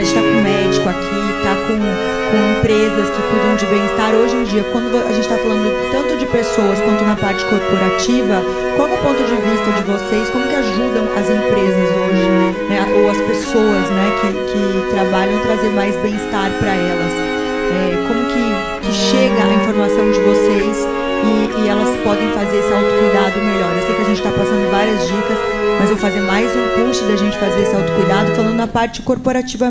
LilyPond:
<<
  \new Staff \with { instrumentName = "violin" } { \time 4/4 \tempo 4 = 67 cis''8 dis''8 e''4 fis''4 e''4~ | e''4 dis''2 e''4 | fis''8 e''8 dis''4. e''8 fis''4 | dis''4 cis''4 b'4 fis''8 e''8 |
dis''2 fis''2 | e''4 dis''8 cis''8 b'4 cis''4 | dis''4 e''2 dis''4 | e''4 fis''8 e''8 dis''4 e''4 | }
  \new Staff \with { instrumentName = "violin" } { \time 4/4 gis'4 cis''4 dis''4 cis''4~ | cis''4 b'2. | cis''4 b'2 cis''4~ | cis''8 b'4 ais'8 b'4 cis''4 |
b'2 gis'2~ | gis'4 ais'4 gis'4. fis'8~ | fis'4 b'4 cis''4 b'4~ | b'4 cis''4. b'4. | }
  \new Staff \with { instrumentName = "viola" } { \time 4/4 e'8 fis'8 gis'4 a'4 gis'4 | g'4 fis'2 gis'4 | fis'2 gis'4 fis'4~ | fis'4. e'8 dis'4 cis'8 fis'8~ |
fis'2 dis'2 | cis'4 ais4 dis'4 cis'4 | b8 dis'8 gis'4 fis'2 | gis'4 fis'4. gis'16 a'16 gis'4 | }
  \new Staff \with { instrumentName = "cello" } { \time 4/4 cis4 cis'4 c'4 cis'8 b8 | ais4 b2 ais8 gis8 | ais4 b4 ais8 gis8 ais4 | b4 fis4 gis4 ais4 |
b2 c'2 | cis'4 g4 gis4 ais4 | b8 ais8 gis4 ais4 b4 | ais8 gis8 ais4 b4 e4 | }
>>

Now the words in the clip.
A gente está com médico aqui, está com, com empresas que cuidam de bem-estar. Hoje em dia, quando a gente está falando tanto de pessoas quanto na parte corporativa, qual é o ponto de vista de vocês? Como que ajudam as empresas hoje, né? ou as pessoas né? que, que trabalham, trazer mais bem-estar para elas? É, como que, que chega a informação de vocês e, e elas podem fazer esse autocuidado melhor. Eu sei que a gente está passando várias dicas, mas vou fazer mais um push da gente fazer esse autocuidado, falando na parte corporativa